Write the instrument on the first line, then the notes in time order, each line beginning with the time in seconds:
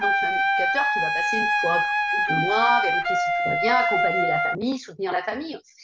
trumpet
0.00 G5
0.76 G#5
2.28 G5
3.04 F5